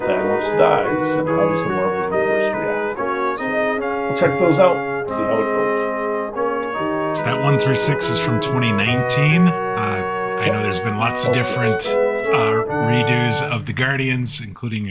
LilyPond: <<
  \new Staff \with { instrumentName = "trumpet" } { \time 4/4 \tempo 4 = 142 b'2. cis''4~ | cis''4 dis''4 b'4 cis''4 | dis''4 f''2. | dis''2. cis''4~ |
cis''4 b'2. | cis''4 dis''4 cis''2~ | cis''2 dis''8 e''8 fis''4 | e''2 fis''2 | }
  \new Staff \with { instrumentName = "horn" } { \time 4/4 fis'4 gis'8 ais'8 b'2 | ais'2 gis'4 fis'4 | gis'1~ | gis'1 |
g'4 gis'2.~ | gis'8 ais'8 b'4 ais'2~ | ais'2 b'4 cis''4 | b'4 a'2. | }
  \new Staff \with { instrumentName = "trombone" } { \time 4/4 dis'2 fis'4 gis'4 | fis'4 dis'2 cis'4 | dis'4 cis'2. | c'2. cis'4 |
dis'2. e'4~ | e'4 fis'2.~ | fis'1 | b4 cis'4 d'2 | }
  \new Staff \with { instrumentName = "tuba" } { \time 4/4 b8 ais8 gis4 dis4 e4 | fis4 g4 gis4 ais4 | c'4 cis'4 cis2 | gis2. ais4 |
dis4 gis4. fis8 e8 dis8 | cis4 b,4 fis2~ | fis2 b4. a8 | gis4 a4 d2 | }
>>